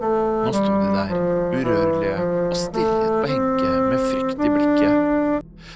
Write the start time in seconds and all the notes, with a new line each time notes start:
0.00 A3
0.51 G3
1.08 F3
1.62 E3
2.15 F3
2.73 A3
3.26 C4
4.37 D4